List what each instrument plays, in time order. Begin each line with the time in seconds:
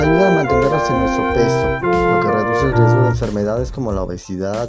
0.00 tuba A#3, trombone E4, horn G4, trumpet G5
0.44 tuba A3, trombone F4, horn C5, trumpet F5
0.68 tuba A#3, horn D5, trumpet G5
0.90 tuba C4, horn C5
1.12 horn A#4
1.36 tuba C3, trombone E4
1.81 tuba F3, trombone F4, horn A4, trumpet F5
2.25 tuba A#3, horn A#4, trumpet D5
2.70 tuba A#2, trombone D4, horn F4, trumpet A#4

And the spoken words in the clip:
ayuda a mantenernos en nuestro peso, lo que reduce el riesgo de enfermedades como la obesidad